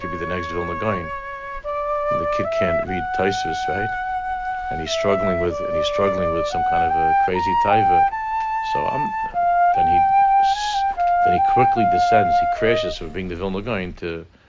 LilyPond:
\new Staff \with { instrumentName = "flute" } { \time 4/4 \tempo 4 = 148 cis''1 | d''2 e''4 fis''4~ | fis''1 | e''4. d''2~ d''8 |
fis''4 g''4 ais''4 g''4 | a''2. f''4 | g''2 gis''8 g''8 f''4 | g''4 f''2 dis''4 | }